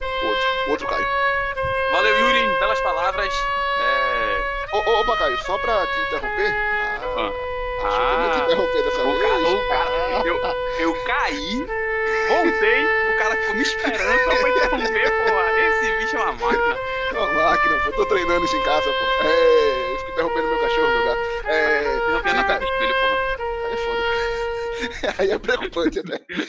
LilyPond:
\new Staff \with { instrumentName = "oboe" } { \time 4/4 \tempo 4 = 77 c''4 cis''4 c''2 | cis''2 dis''4 cis''4 | gis'4 b'2.~ | b'2. a'4~ |
a'2 b'4 a'4~ | a'4 ais'8 c''8 d''4 c''4~ | c''2 ais'4. gis'8 | ais'8 g'8 c''4 ais'2 | }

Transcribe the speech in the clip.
Outro. Outro Caio. Valeu, Yuri. Belas palavras. É... Ô, ô, opa, Caio, só pra te interromper. Ah, achou que eu ia te Ah. interromper dessa O, vez? ca- o cara, eu, eu caí, voltei, o cara ficou me esperando só pra interromper, porra. Esse bicho é uma máquina. Ah, uma máquina, pô. Tô treinando isso em casa, pô. É, eu fico interrompendo meu cachorro, meu gato. É, Interrompendo na frente do espelho, porra. Aí é foda. Aí é preocupante até.